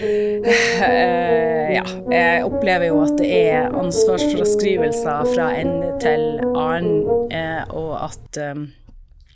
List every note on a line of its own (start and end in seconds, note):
0.00 0.41 G#3
0.43 0.84 A#3
0.85 1.25 B3
1.25 1.66 A#3
1.66 2.06 F#3
2.06 2.47 B3
2.50 2.89 C#4
2.89 3.30 D4
3.31 3.50 A3
3.50 3.71 B3
3.72 3.93 C#4
3.94 4.14 A3
4.17 4.35 D4
4.35 4.75 G#3
4.75 5.17 A#3
5.19 5.60 B3
5.61 6.01 C#4
6.01 6.39 A#3
6.39 6.80 B3
6.82 7.03 G#3
7.06 7.26 A#3